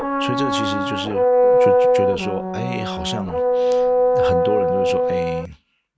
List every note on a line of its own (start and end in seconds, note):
0.00 1.09 C#4
1.10 2.17 B3
2.17 3.26 F#3
3.30 5.45 B3